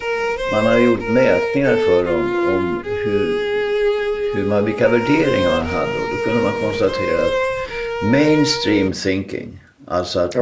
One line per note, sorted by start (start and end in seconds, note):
0.00 0.37 A#4
0.37 0.97 C5
1.00 1.60 A#4
1.64 2.04 A4
2.04 2.83 F4
2.83 4.84 G#4
4.84 5.22 A#4
5.22 5.63 C5
5.64 6.85 A#4
6.87 7.67 C5
7.68 8.88 A#4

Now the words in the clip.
man har gjort mätningar för om, om hur, hur man, vilka värderingar man hade. Och då kunde man konstatera att mainstream thinking, alltså att Ja.